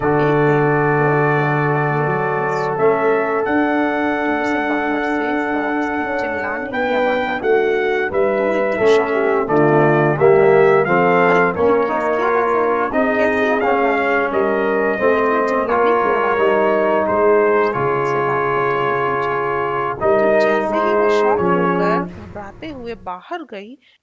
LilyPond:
<<
  \new Staff \with { instrumentName = "trumpet" } { \time 4/4 \tempo 4 = 87 d''1 | e''4 fis''2.~ | fis''4.~ fis''16 g''4 fis''4 e''16~ | e''4.~ e''16 d''4 e''4 f''16~ |
f''8. cis''2 dis''4 f''16~ | f''8. dis''2 cis''4~ cis''16~ | cis''8. c''4 cis''2~ cis''16~ | cis''4 dis''4 c''4 cis''4 | }
  \new Staff \with { instrumentName = "horn" } { \time 4/4 a'1~ | a'1~ | a'4.~ a'16 b'4 fis'4 b'16~ | b'8. a'8 g'8 f'4 g'4 a'16~ |
a'8. ais'2 gis'4~ gis'16~ | gis'8. ais'4 c''4 ais'4~ ais'16~ | ais'8. gis'2.~ gis'16~ | gis'4 ais'4 gis'2 | }
  \new Staff \with { instrumentName = "trombone" } { \time 4/4 fis'1 | cis'4 d'2.~ | d'1~ | d'8. cis'4 a4 ais4 c'16~ |
c'8. cis'8 dis'8 f'4 dis'4 cis'16~ | cis'4.~ cis'16 c'4 f'4 dis'16~ | dis'4.~ dis'16 f'2~ f'16~ | f'4 dis'2 cis'4 | }
  \new Staff \with { instrumentName = "tuba" } { \time 4/4 d2. fis4 | a4 d'2.~ | d'8. cis'4 b4 a4 g16~ | g8. a4 d4 g4 f16~ |
f8. ais2 c'4 cis'16~ | cis'8. g4 a4 ais8 gis8 g16~ | g8. gis4 cis2~ cis16~ | cis4 g4 gis4 f4 | }
>>